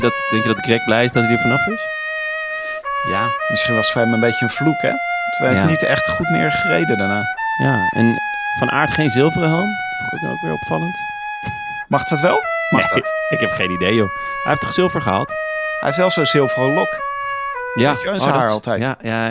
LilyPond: \new Staff \with { instrumentName = "trumpet" } { \time 4/4 \tempo 4 = 106 cis''4 fis''4 f''4 dis''4~ | dis''4 cis''4 dis''4 fis''4 | f''2 dis''4 f''4 | fis''4 a''4 gis''2 |
fis''2 gis''2~ | gis''4 fis''4 e''4 dis''4 | cis''2. dis''4 | e''4 dis''4 cis''4 b'4 | }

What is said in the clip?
dat, denk je dat Greg blij is dat hij er vanaf is? Ja, misschien was het voor hem een beetje een vloek, hè? Hij heeft Ja. niet echt goed meer gereden daarna. Ja, en Van Aert geen zilveren helm. Dat vond ik ook weer opvallend. Mag dat wel? Mag Nee, dat? Ik heb geen idee, joh. Hij heeft toch zilver gehaald? Hij heeft wel zo'n zilveren lok. Ja, Weet je dat- haar altijd. Ja, ja,